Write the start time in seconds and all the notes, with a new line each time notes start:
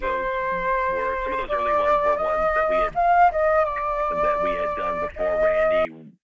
0.01 C5
1.48 D5
2.17 D#5
2.94 F5
3.31 D#5
3.64 D5
5.16 D#5